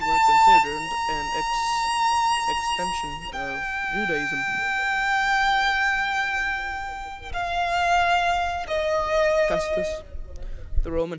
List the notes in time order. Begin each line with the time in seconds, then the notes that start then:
0.00 A5
0.65 A#5
3.32 G5
7.32 F5
8.67 D#5